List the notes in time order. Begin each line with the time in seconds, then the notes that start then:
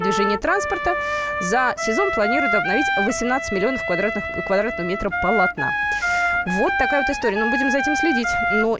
0.00 A4
0.46 D5
1.76 E5
2.21 F5
2.64 G5
3.08 E5
5.10 F5
5.57 G#5
6.01 F5
6.45 G#5
6.66 G5
7.11 G#5
7.21 A#5
7.34 G#5
7.77 G5
8.22 F5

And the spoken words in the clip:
движения транспорта. За сезон планируют обновить 18 миллионов квадратных, квадратных метров полотна. Вот такая вот история. Но будем за этим следить. Но